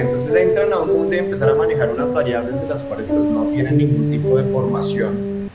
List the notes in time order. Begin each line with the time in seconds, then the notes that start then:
0.00 B3
0.27 A3
0.85 G3
1.40 A3
1.97 B3
2.50 C#4
3.08 D4
3.67 D3
4.22 G3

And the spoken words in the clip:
Entonces entran a un mundo y empezar a manejar unas variables de las cuales pues no tienen ningún tipo de formación.